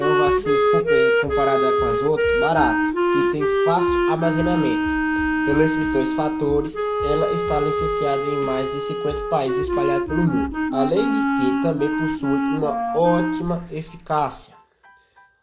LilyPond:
\new Staff \with { instrumentName = "clarinet" } { \time 4/4 \tempo 4 = 143 fis'4 gis'4 ais'4 gis'4~ | gis'4 ais'4 dis'4 f'4 | g'4 f'4 dis'2~ | dis'1 |
gis'1~ | gis'2~ gis'8 fis'8 f'4 | dis'8 cis'8 dis'8 c'8 cis'2 | dis'4 cis'4 ais4 dis'4 | }